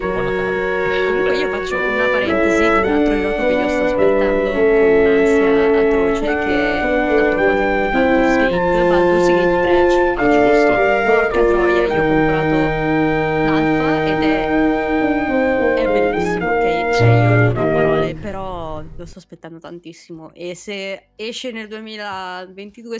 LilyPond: <<
  \new Staff \with { instrumentName = "trumpet" } { \time 4/4 \tempo 4 = 106 cis''2. d''4 | e''4 fis''2 e''4~ | e''2. fis''4~ | fis''4 g''2 a''4~ |
a''2 f''2 | d''4 g''2.~ | g''1 | f''8 g''16 gis''16 f''2 dis''4 | }
  \new Staff \with { instrumentName = "horn" } { \time 4/4 ais'2. b'4 | a'2 b'2 | a'1 | b'2 c''2~ |
c''2 d''4. dis''8 | ais'1~ | ais'2. c''4~ | c''8 gis'8 ais'4. gis'8 g'4 | }
  \new Staff \with { instrumentName = "viola" } { \time 4/4 fis'1 | e'4 d'2. | cis'2. d'4~ | d'2 e'4 f'4~ |
f'2 a'4 ais'4 | f'4 dis'2.~ | dis'1~ | dis'2 d'4 ais4 | }
  \new Staff \with { instrumentName = "tuba" } { \time 4/4 fis2. b4 | cis'4 d'4 b4 g4 | a2. d'8 cis'8 | b8 a8 g4 c'4 f4~ |
f4 f'4 d'4 g8 a8 | ais4 dis2.~ | dis4 dis'4. d'8 c'8 ais8 | gis8 f8 ais4 ais,4 dis4 | }
>>